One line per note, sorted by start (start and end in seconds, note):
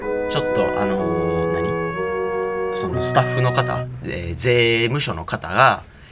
0.00 0.48 G#3
0.00 1.92 B3
0.00 0.97 D#4
0.00 0.97 B4
0.49 0.97 F#3
0.97 1.93 E3
0.97 1.94 G#4
0.97 2.91 C#5
1.92 2.90 F#3
1.92 2.89 A#3
1.92 3.88 F#4
2.90 3.88 B2
2.90 3.87 F#3
2.90 3.88 D#5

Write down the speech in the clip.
ちょっとあのー何？そのスタッフの方で税務署の方が